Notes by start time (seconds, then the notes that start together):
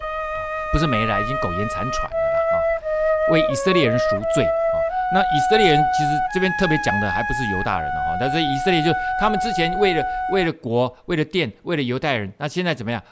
0.00 D#5
2.10 E5
2.81 D#5
3.49 C#5
3.83 D#5
4.20 E5
4.89 F#5
6.27 G#5
7.67 F#5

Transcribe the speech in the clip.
啊，不是没了，已经苟延残喘了啦啊！为以色列人赎罪啊！那以色列人其实这边特别讲的还不是犹大人哈，但是以色列就他们之前为了为了国、为了殿、为了犹太人，那现在怎么样？